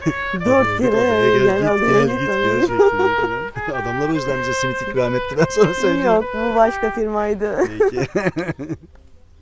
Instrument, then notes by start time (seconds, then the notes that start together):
oboe
0.00 C#5
0.39 D5
0.82 C5
1.65 D5
2.07 C5
2.68 A#4
3.54 G#4
3.72 G4
4.14 C5
4.95 B4
5.37 C5
6.20 B4
6.61 G4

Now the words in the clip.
Dört kere git, gel, gel, git, gel, git, git, gel şeklinde falan. Adamlar o yüzden bize simit ikram etti ben sana söyleyeyim. Yok bu başka firmaydı. Peki.